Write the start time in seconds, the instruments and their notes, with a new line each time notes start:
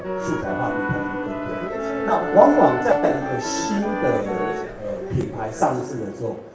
0.00 bassoon F#3, clarinet F#4, oboe A#4, flute C#5
0.20 clarinet E4
0.42 bassoon B3, clarinet D4, oboe F#4, flute B4
1.25 bassoon G#3, oboe B4, flute E5
1.70 bassoon A3, clarinet C#4, oboe A4
2.14 bassoon D3, clarinet D4, flute F#5
2.97 bassoon D4
3.19 flute G5
3.38 bassoon C#4, clarinet E4, flute A5
3.81 bassoon B3, clarinet D4, oboe D5, flute G5
4.24 bassoon A3, clarinet F#4, oboe C#5, flute F#5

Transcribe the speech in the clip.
素材画面，它是跟对。那往往在一个新的呃品牌上市的时候，